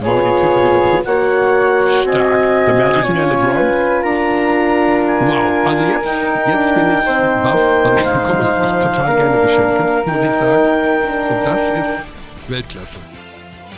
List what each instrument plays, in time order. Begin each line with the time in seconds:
0.00 bassoon B3, horn F4, flute G#4, clarinet C#5
1.04 bassoon A#3, horn F#4, flute C#5, clarinet F#5
2.03 bassoon C4, flute D#5, clarinet G#5
3.03 bassoon C#4, horn F4, flute C#5
3.55 flute B4
4.02 bassoon D4, flute A#4, clarinet A#5
5.06 clarinet G#5
6.04 horn D#4, bassoon D#4, clarinet G5
6.52 bassoon D4
7.05 bassoon C4, flute C5
7.51 bassoon A#3
8.04 bassoon G#3, clarinet F5
8.55 bassoon F3
9.05 bassoon A#3, horn D4, flute A#4
10.03 bassoon D#3, horn D#4, clarinet G5
11.03 horn D4